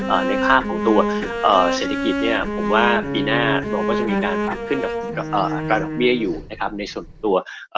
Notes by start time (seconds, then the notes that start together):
0.00 C4
0.62 G#3
1.24 A#3
1.52 C4
1.80 C#4
2.44 G#3
3.02 C#3
3.63 G#3
4.08 G3
4.21 G#3
4.53 A#3
5.13 D#3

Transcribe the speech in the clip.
ในภาพของตัวเศรษฐกิจเนี่ยผมว่าปีหน้าเราก็จะมีการปรับขึ้นดอกตราดอกเบี้ยอยู่นะครับในส่วนตัว